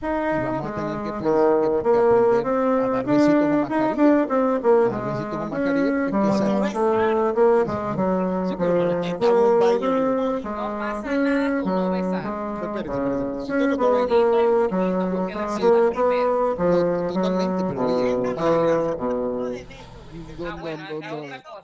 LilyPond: \new Staff \with { instrumentName = "bassoon" } { \time 4/4 \tempo 4 = 98 dis'4 gis4 dis4 ais4 | c'4 d'4 dis'8 d'8 c'8 ais8 | gis4 cis'4 g4 a4 | ais8 gis8 fis4 f4 ais4 |
c'4 gis4 cis'4 fis4 | gis4 cis4 cis'8 b8 ais4 | fis4 gis8 ais8 b4 f4 | fis4 b,4 e4 b,4 | }